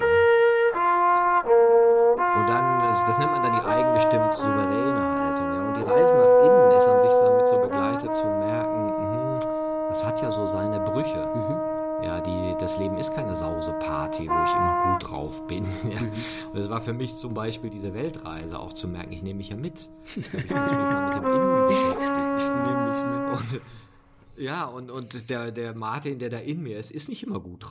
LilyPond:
\new Staff \with { instrumentName = "trombone" } { \time 4/4 \tempo 4 = 82 ais'4 f'4 ais4 f'4~ | f'4 dis'4 cis'2 | b2~ b8 cis'8 dis'4~ | dis'1~ |
dis'2.~ dis'8 f'8~ | f'8 dis'2.~ dis'8~ | dis'1 | cis'4 c'4 cis'2 | }